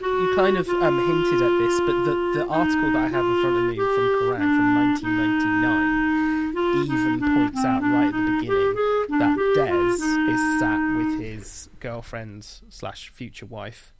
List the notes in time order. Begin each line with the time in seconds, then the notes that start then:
0.00 F#4
0.66 F4
2.49 D#4
3.10 F4
3.76 G4
4.36 D4
5.01 D#4
6.53 F4
6.86 D#4
7.18 D4
7.52 C4
7.80 D4
8.10 D#4
8.47 G4
8.74 G#4
9.09 D4
9.36 G4
9.68 F4
9.97 D#4